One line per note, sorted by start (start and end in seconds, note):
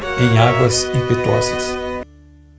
0.00 0.70 A#3
0.00 2.03 F#4
0.00 0.67 C#5
0.00 0.36 F#5
0.36 0.69 E5
0.67 2.03 B3
0.67 2.01 B4
0.67 2.03 D#5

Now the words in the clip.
em águas impetuosas.